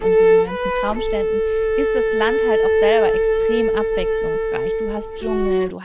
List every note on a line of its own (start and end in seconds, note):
0.01 0.46 A4
0.46 0.92 B4
0.95 5.21 A4
5.21 5.67 F#4